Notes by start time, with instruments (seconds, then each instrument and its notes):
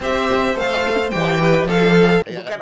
0.00 cello C4, viola G4, violin C5 E5
0.54 cello A3, viola A4, violin F5
1.10 cello E3, viola G4, violin G5
1.40 violin B4
1.64 cello F3, violin A4 F5, viola A4